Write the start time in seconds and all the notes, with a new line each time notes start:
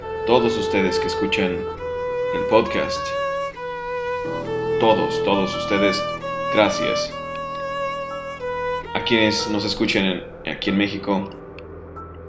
0.00 A4
1.78 B4
2.64 C#5
3.55 B4
4.45 A4
5.31 D5
6.20 C#5
6.63 D5
7.10 C#5
8.39 B4
8.85 A#4